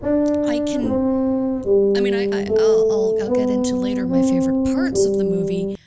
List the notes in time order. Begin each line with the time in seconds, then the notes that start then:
0.01 D4
0.84 C4
1.64 G3
2.47 A3
3.27 B3
4.09 C4
4.93 G3